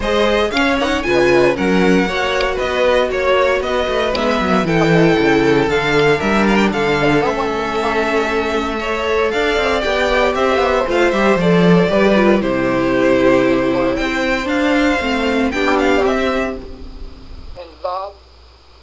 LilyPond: <<
  \new Staff \with { instrumentName = "violin" } { \time 4/4 \tempo 4 = 116 dis''4 f''8 fis''8 gis''4 fis''4~ | fis''4 dis''4 cis''4 dis''4 | e''4 g''2 f''4 | e''8 f''16 g''16 f''4 e''2~ |
e''2 f''4 g''4 | e''4 f''8 e''8 d''2 | c''2. g''4 | f''2 g''8 f''8 e''4 | }
  \new Staff \with { instrumentName = "violin" } { \time 4/4 c''4 cis''4 b'4 ais'4 | cis''4 b'4 cis''4 b'4~ | b'4 a'2. | ais'4 a'2.~ |
a'4 cis''4 d''2 | c''2. b'4 | g'2. c''4~ | c''2 g'2 | }
  \new Staff \with { instrumentName = "viola" } { \time 4/4 gis'4 cis'8 dis'8 f'4 cis'4 | fis'1 | b4 e'2 d'4~ | d'2 cis'2~ |
cis'4 a'2 g'4~ | g'4 f'8 g'8 a'4 g'8 f'8 | e'1 | d'4 c'4 d'4 c'4 | }
  \new Staff \with { instrumentName = "cello" } { \time 4/4 gis4 cis'4 cis4 fis4 | ais4 b4 ais4 b8 a8 | gis8 fis8 e4 cis4 d4 | g4 d4 a2~ |
a2 d'8 c'8 b4 | c'8 b8 a8 g8 f4 g4 | c2. c'4 | d'4 a4 b4 c'4 | }
>>